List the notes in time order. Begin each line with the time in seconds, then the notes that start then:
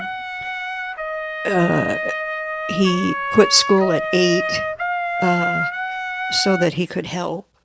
0.00 F#5
0.97 D#5
2.84 C#5
3.80 D#5
4.78 F5
5.71 F#5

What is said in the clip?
uh, he quit school at eight uh, so that he could help.